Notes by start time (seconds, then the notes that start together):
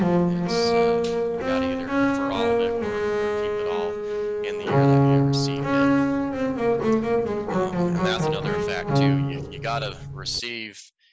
0.00 F3
0.46 A#3
1.40 C4
1.87 C#4
2.34 A#3
2.81 G#3
4.70 C#3
5.63 C#4
6.33 C4
6.56 A#3
6.82 A3
7.02 A#3
7.25 G#3
7.52 F#3
7.73 F3
7.97 F#3
8.19 D#3
8.45 G#3
8.89 C#3